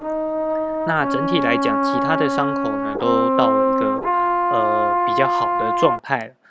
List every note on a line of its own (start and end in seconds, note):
0.00 0.99 D#4
0.99 2.99 C#4
3.01 4.01 C4
4.03 5.99 F4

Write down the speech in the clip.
那整体来讲，其他的伤口呢都到了一个呃比较好的状态，